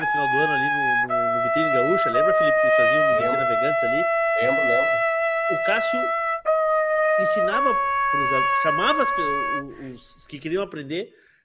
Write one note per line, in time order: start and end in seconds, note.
0.00 1.07 G#5
1.09 2.13 E5
2.13 3.19 D#5
3.19 6.41 E5
6.45 7.51 D#5
7.51 9.66 C#5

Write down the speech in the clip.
no final do ano ali no, no, no vitrine gaúcha, lembra Felipe que eles faziam no DC Lembro. Navegantes ali? Lembro, lembro. o Cássio ensinava pros, chamava os, os que queriam aprender,